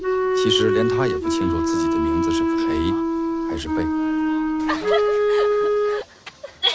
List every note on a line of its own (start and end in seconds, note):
0.00 1.20 F#4
1.20 3.60 E4
3.63 4.81 D#4
4.81 6.01 G#4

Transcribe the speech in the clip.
其实连他也不清楚自己的名字是裴还是贝。